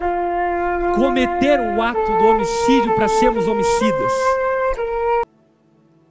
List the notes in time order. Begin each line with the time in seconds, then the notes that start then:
0.00 F4
1.93 A4
2.38 A#4
2.86 A4
3.34 A#4
3.80 C5
4.76 A#4